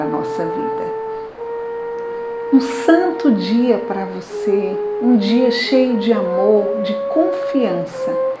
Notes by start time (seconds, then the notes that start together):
0.00 A4
1.37 A#4
4.29 G#4
5.18 A#4
5.63 G#4
5.86 A#4
6.13 C5
6.54 C#5
7.91 C5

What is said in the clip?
a nossa vida. Um santo dia para você, um dia cheio de amor, de confiança,